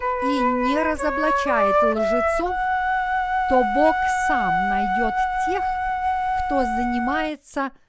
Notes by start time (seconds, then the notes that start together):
0.00 B4
0.97 C#5
1.45 D5
1.95 E5
2.44 F#5